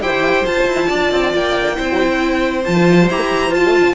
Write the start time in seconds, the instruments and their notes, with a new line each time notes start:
0.00 cello E4, viola G4, violin C5 G5
0.45 viola F4, cello F4, violin A5
0.67 cello E4
0.87 cello D4, violin D5
1.11 cello C4
1.33 cello A#3, violin G5
1.74 cello C4, viola E4, violin C5
2.64 cello F3, viola F4, violin A5
3.09 cello E4, viola G4, violin A#5
3.50 cello F4, viola F4, violin A5